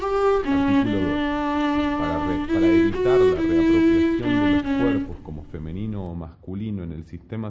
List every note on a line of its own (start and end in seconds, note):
0.00 0.42 G4
0.44 0.85 C#4
0.85 2.48 D4
2.48 2.90 E4
2.94 3.36 F#4
3.37 4.21 E4
4.23 4.63 D4
4.63 5.05 C#4